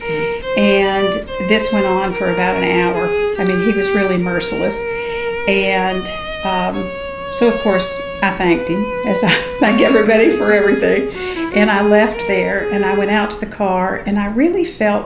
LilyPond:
\new Staff \with { instrumentName = "violin" } { \time 4/4 \tempo 4 = 143 ais'4 c''4 d''4 c''4~ | c''4 ais'2 gis'4 | g'2 ais'2~ | ais'2 dis''2 |
cis''1 | b'2. cis''4 | gis'2~ gis'8 fis'8 e'8 fis'8 | gis'4 ais'4 gis'2 | }